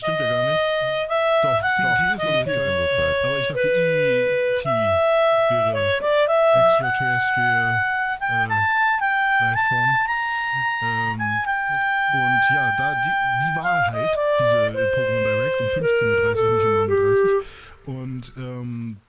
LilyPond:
\new Staff \with { instrumentName = "clarinet" } { \time 4/4 \tempo 4 = 110 dis''2 e''4 fis''4 | dis''8 cis''2 b'4.~ | b'8 e''2 cis''8 d''8 e''8~ | e''8 fis''2~ fis''8 g''8 a''8~ |
a''8 g''4 a''4 ais''4.~ | ais''8 gis''8 g''2.~ | g''4 f''8 dis''8 d''4 c''4~ | c''4 ais'4 a'4 g'4 | }